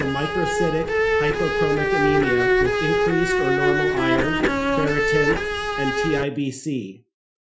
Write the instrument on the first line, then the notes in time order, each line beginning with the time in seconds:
cello
0.00 G#4
0.88 A4
1.33 G#4
1.77 G4
2.23 F#4
2.65 G#4
3.09 F#4
3.97 E4
4.22 D#4
4.47 C#4
4.88 A4
5.36 G#4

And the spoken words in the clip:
a microcytic hypochromic anemia with increased or normal iron, ferritin, and TIBC.